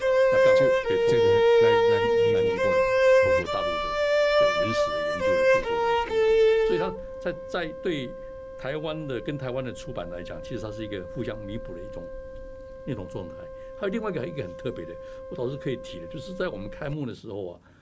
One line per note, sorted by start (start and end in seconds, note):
0.00 0.83 C5
0.83 2.57 A#4
2.57 3.43 C5
3.45 5.19 D5
5.19 5.63 C5
5.63 6.07 A#4
6.09 6.94 A4
6.94 16.93 C5